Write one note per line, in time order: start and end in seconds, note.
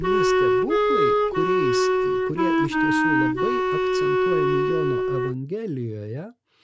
0.01 0.66 F#4
0.66 1.32 G#4
1.32 2.32 F#4
2.34 2.67 E4
2.69 3.34 D#4
3.34 5.34 F#4